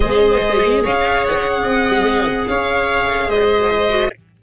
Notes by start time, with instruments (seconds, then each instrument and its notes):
0.00 tuba G#3, clarinet G#4, viola C5, violin D#5
0.83 tuba C#4, viola C#5, violin F5
1.26 violin F#5
1.62 tuba C4, viola D#5
2.47 tuba C#4, viola C#5, violin F5
3.28 tuba G#3, viola C5, violin D#5
3.89 clarinet F#4